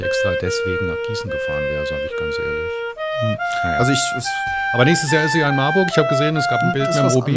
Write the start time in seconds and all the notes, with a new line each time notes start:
0.01 C5
0.43 A#4
1.27 C5
2.10 A#4
2.96 D#5
3.37 F5
4.23 G5
5.06 A5
5.48 G5
5.91 E5
6.33 F5
6.78 E5